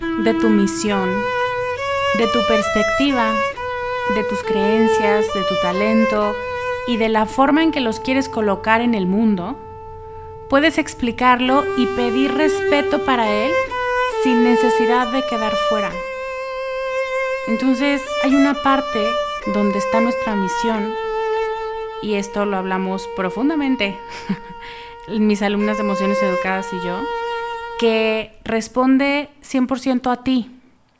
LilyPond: \new Staff \with { instrumentName = "violin" } { \time 4/4 \tempo 4 = 68 e'4 b'4 cis''8 d''8 e''8 cis''8 | b'4 a'4 d''8 c''8 b'4 | a'1~ | a'4 g'2 c''8 b'8 |
a'4 d''4 c''2~ | c''8 d''16 e''16 d''4 c''4 ais'8 a'8~ | a'4 ais'2.~ | ais'4 c''4 ais'2 | }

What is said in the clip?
de tu misión, de tu perspectiva, de tus creencias, de tu talento y de la forma en que los quieres colocar en el mundo, puedes explicarlo y pedir respeto para él sin necesidad de quedar fuera. Entonces hay una parte donde está nuestra misión, y esto lo hablamos profundamente, mis alumnas de emociones educadas y yo, que responde 100% a ti,